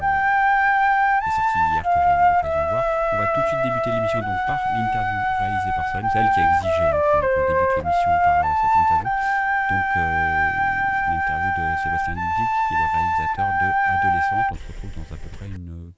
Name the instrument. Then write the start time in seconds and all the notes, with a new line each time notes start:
flute
0.00 G5
1.20 A5
1.83 F5
2.42 E5
4.21 F#5
6.01 G5
6.62 E5
6.92 D5
7.21 C5
7.83 F5
8.42 A5
9.03 G5
12.15 A5
13.36 G5